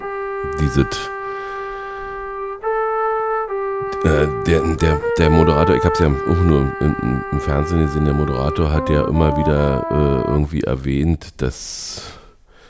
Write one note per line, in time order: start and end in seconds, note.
0.00 2.60 G4
2.62 3.48 A4
3.48 4.78 G4
4.78 5.00 A4
5.00 5.20 A#4
5.20 6.07 A4
6.07 8.68 G4
8.72 9.11 C4
9.11 9.54 D4
9.54 10.41 E4